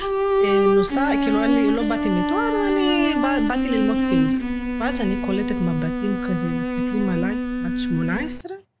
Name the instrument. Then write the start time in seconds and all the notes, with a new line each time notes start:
viola
0.00 G4
0.89 C#4
1.79 D4
3.51 C4
4.40 B3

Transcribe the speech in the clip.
נוסע, כאילו אין לי, לא באתי מתואר, ואני בא, באתי ללמוד סיעוד. ואז אני קולטת מבטים כזה, מסתכלים עליי, בת 18,